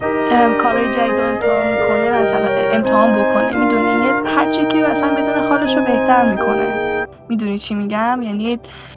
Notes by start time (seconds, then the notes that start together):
0.00 D#4 G4 A#4 D#5
0.35 D4
0.69 C4 C5
1.07 G#4
1.40 A#3 A#4 D5 F5
1.77 G#3
2.12 G3 D#5 G5
2.46 C#5
2.80 C4 D#4 C5 G#5
3.52 D4 F4 A#4 F5
4.22 D#4 G5
4.93 D4
5.64 C4 C5 G#5
6.35 A#3 G4 G5
6.70 G#4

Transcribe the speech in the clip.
کارهای جدید رو امتحان می‌کنه مثلا امتحان بکنه می‌دونی؟ یه هرچی که مثلا بدون حالش رو بهتر می‌کنه. می‌دونی چی میگم؟ یعنی